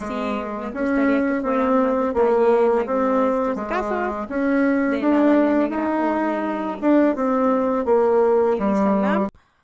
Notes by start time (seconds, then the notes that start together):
0.00 G#3
0.73 C#4
1.42 C4
2.14 A#3
2.86 C4
3.55 G#3
4.28 C#4
5.00 D4
5.69 D#4
6.81 D4
7.15 C4
7.85 A#3
8.58 G3